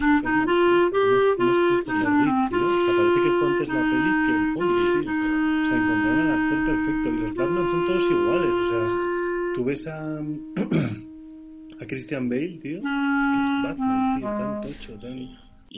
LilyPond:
\new Staff \with { instrumentName = "clarinet" } { \time 4/4 \tempo 4 = 131 d'8 dis'8 f'4 g'4 f'4 | dis'8 d'8 c'8 f'2~ f'8 | dis'2 f'4 dis'4~ | dis'1 |
f'1~ | f'4 dis'2.~ | dis'1 | cis'2 c'4 gis4 | }